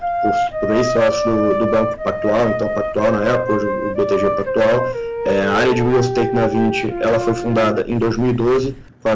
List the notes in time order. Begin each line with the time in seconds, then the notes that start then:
0.00 F5
0.51 D#5
0.97 D5
1.97 D#5
2.96 C5
3.95 D5
4.45 C5
4.93 A#4
5.41 A4
5.90 G4
6.87 F4